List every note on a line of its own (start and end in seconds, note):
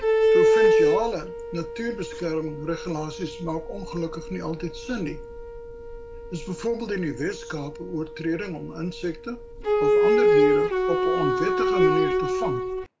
0.00 1.06 A4
1.06 9.63 A#4
9.64 10.70 G#4
10.70 12.84 F#4